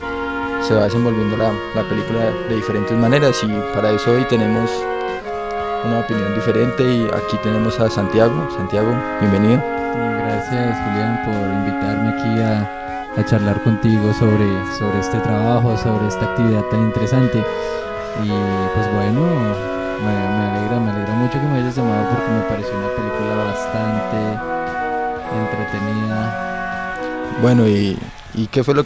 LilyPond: <<
  \new Staff \with { instrumentName = "flute" } { \time 4/4 \tempo 4 = 69 ais'4 cis''2 dis''4 | f''4 fis''4 f''4 dis''4~ | dis''4 cis''4 dis''4 f''4 | fis''4 f''4. fis''8 gis''4~ |
gis''4 fis''4. e''8 dis''4~ | dis''8 e''8 fis''4 dis''8 e''8 fis''4 | gis''4 fis''8 e''8 dis''4 e''4 | fis''4 cis''2 b'4 | }
  \new Staff \with { instrumentName = "oboe" } { \time 4/4 f'4 ais'2~ ais'8 c''8 | cis''4. c''8 cis''2 | c''4 gis'2.~ | gis'1 |
cis''2 b'16 ais'8. b'4~ | b'4 cis''4 b'2~ | b'4 cis''4 b'2 | fis'4 gis'4 fis'2 | }
  \new Staff \with { instrumentName = "clarinet" } { \time 4/4 cis'4 f'4 fis'2 | gis'4 fis'4 gis'4 ais'4 | gis'8 fis'8 f'4 dis'4 cis'4 | c'4 cis'2 dis'4 |
e'4 cis'4 fis'2 | gis'4 fis'2. | e'4 cis'4 fis'4 b4~ | b2 ais4 dis'4 | }
  \new Staff \with { instrumentName = "bassoon" } { \time 4/4 ais4. gis8 fis8 f8 dis4 | cis4 ais4 gis4 fis4 | gis4 cis4 c'4 ais4 | gis4 cis'2 c'4 |
cis'4 ais4 fis4 b4 | ais8 gis8 ais4 b8 cis'8 dis'4 | e'4 ais4 b8 a8 gis8 fis8 | e8 dis8 e8 cis8 fis4 b,4 | }
>>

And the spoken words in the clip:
se va desenvolviendo la, la, película de diferentes maneras y para eso hoy tenemos una opinión diferente y aquí tenemos a Santiago. Santiago, bienvenido. Gracias Julián por invitarme aquí a, a charlar contigo sobre, sobre este trabajo, sobre esta actividad tan interesante. Y pues bueno, me, me, alegra, me alegra mucho que me hayas llamado porque me pareció una película bastante entretenida. Bueno, ¿y, y qué fue lo